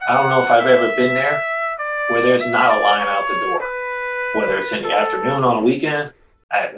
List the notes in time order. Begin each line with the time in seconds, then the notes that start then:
0.00 F#5
0.59 E5
1.77 D5
2.39 E5
2.69 D5
2.98 C#5
3.60 B4
4.83 A4